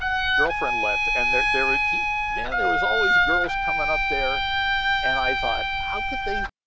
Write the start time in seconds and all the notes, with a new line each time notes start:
0.00 F#5
0.49 G#5
2.50 F5
3.48 G5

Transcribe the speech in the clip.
girlfriend left, and there, there, were he, man, there was always girls coming up there, and I thought, how could they